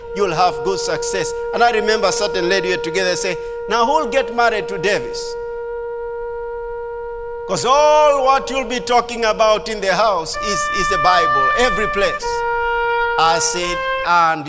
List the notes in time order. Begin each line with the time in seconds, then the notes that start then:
0.00 A#4
10.33 D5
12.21 A#4
13.61 C5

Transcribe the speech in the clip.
you'll have good success. And I remember a certain lady here together say, Now who'll get married to Davis? Because all what you'll be talking about in the house is, is the Bible, every place. I said, And